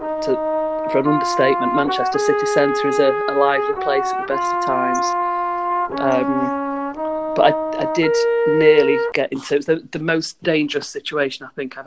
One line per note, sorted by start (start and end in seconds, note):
0.00 1.04 D#4
1.04 1.85 F4
1.87 2.13 F#4
2.13 3.74 G#4
3.75 4.29 F#4
4.30 5.90 F4
5.92 6.95 C#4
6.95 8.02 D#4
8.02 9.09 A#4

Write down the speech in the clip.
to for an understatement. Manchester city centre is a, a lively place at the best of times. Um, but I, I did nearly get into the, the most dangerous situation I think I've